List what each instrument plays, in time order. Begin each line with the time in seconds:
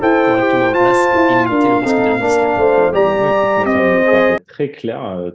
0.00 tuba E4, trombone A4, horn C5, trumpet G5
0.38 trombone G4
0.72 trombone F4, tuba F4, trumpet A5
1.14 tuba E4
1.45 tuba D4, horn A#4, trumpet F5
1.83 tuba C4, trombone D#4, horn A4
2.19 tuba A#3, trombone D4, horn A#4
2.56 tuba A3, horn C5
2.92 tuba G3, trombone G4, horn D5, trumpet A#5
3.64 tuba C4, horn C5, trumpet D#5
4.06 trombone G#4